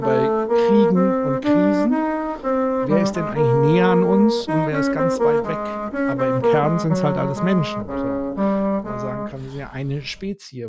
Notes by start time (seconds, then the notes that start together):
0.00 A3
0.48 A#3
0.93 C4
1.42 D4
1.89 D#4
2.42 C4
2.88 G3
3.13 G#3
3.34 A#3
4.47 D#4
4.71 C#4
4.97 C4
5.18 A#3
5.43 G#3
5.92 C#4
6.17 C4
6.41 A#3
6.61 G#3
6.89 F#3
7.35 G#3
7.87 C#3
8.36 G3
8.83 G#3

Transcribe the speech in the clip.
bei Kriegen und Krisen, wer ist denn eigentlich näher an uns und wer ist ganz weit weg. Aber im Kern sind es halt alles Menschen. So. Wo man sagen kann, wir sind ja eine Spezie.